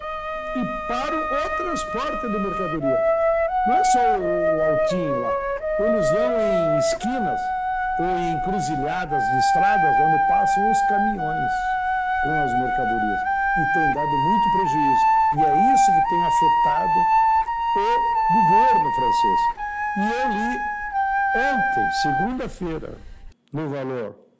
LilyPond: \new Staff \with { instrumentName = "flute" } { \time 4/4 \tempo 4 = 86 dis''1 | e''4 fis''4 dis''4 cis''4 | dis''4 e''4 fis''2~ | fis''4 g''2. |
fis''2. g''4 | ais''4 a''4 g''4 ais''4 | a''4 ais''4 a''4 ais''4 | gis''2 g''2 | }